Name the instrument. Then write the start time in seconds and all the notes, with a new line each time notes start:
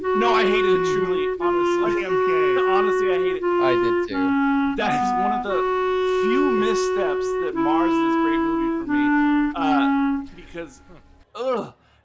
clarinet
0.00 F#4
1.37 F4
2.05 F#4
3.38 F4
4.09 C#4
4.78 B3
5.46 F#4
7.52 E4
8.85 D4
9.55 C#4